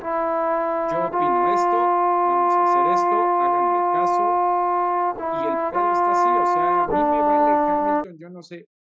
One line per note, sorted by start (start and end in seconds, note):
0.00 1.11 E4
1.11 5.15 F4
5.18 5.73 E4
5.73 6.88 F4
6.91 8.04 D4